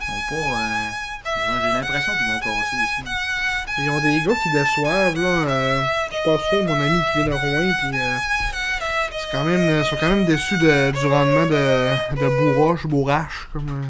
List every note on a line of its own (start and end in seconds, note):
0.00 1.21 G#5
1.25 1.82 E5
1.82 2.41 F#5
2.41 3.02 G#5
3.05 3.66 F#5
3.67 4.27 G#5
4.29 4.84 A5
4.84 5.15 G#5
5.15 5.45 F#5
5.48 6.09 E5
6.11 6.67 D#5
6.67 7.28 E5
7.31 7.92 F#5
7.92 8.52 G#5
8.52 8.80 F#5
8.80 9.10 E5
9.11 10.32 D#5
10.32 10.92 F#5
10.94 11.51 C#5
11.51 12.11 D#5
12.16 12.77 B4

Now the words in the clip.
ils ont pas... euh, J'ai l'impression qu'ils vont casser aussi. Mais ils ont des gars qui déçoivent, là. euh, je passe souvent mon ami qui vient de Rouen, puis. euh, c'est quand même, ils sont quand même déçus de- du rendement de, de Bourroche, Bourrache, comme.